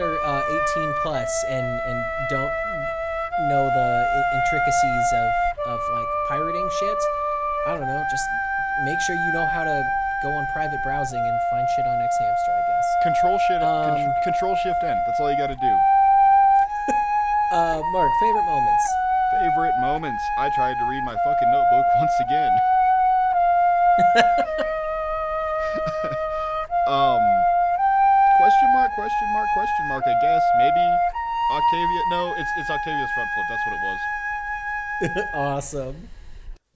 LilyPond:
\new Staff \with { instrumentName = "flute" } { \time 4/4 \tempo 4 = 54 d''4 e''2 f''4~ | f''4 d''2 g''4~ | g''2 f''2~ | f''2 g''4 gis''4 |
ais''8 gis''8 fis''4 gis''4 f''4 | fis''4 f''4 dis''2 | f''4 g''4 gis''4 f''4 | ais''4 gis''2. | }